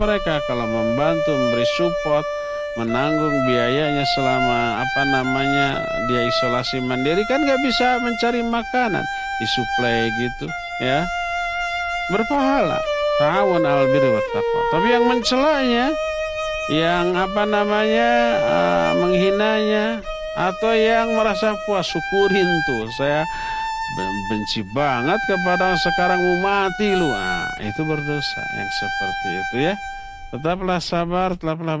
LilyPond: \new Staff \with { instrumentName = "violin" } { \time 4/4 \tempo 4 = 63 d''2. e''4 | f''4 g''8 f''8 e''4 f''4~ | f''4 g''2 f''4~ | f''4 dis''8 d''8 c''4 ais'4 |
dis''2 d''2~ | d''4 dis''2 g''4 | a''2 g''2 | fis''4 g''2. | }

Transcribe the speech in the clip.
mereka kalau membantu memberi support, menanggung biayanya selama apa namanya dia isolasi mandiri kan nggak bisa mencari makanan. Disuplai gitu ya. Berpahala. Tahun albir wa tapi yang mencelanya yang apa namanya uh, menghinanya atau yang merasa puas syukurin tuh. Saya benci banget kepada sekarang mau mati lu. Nah, itu berdosa yang seperti itu ya Tetaplah sabar, tetaplah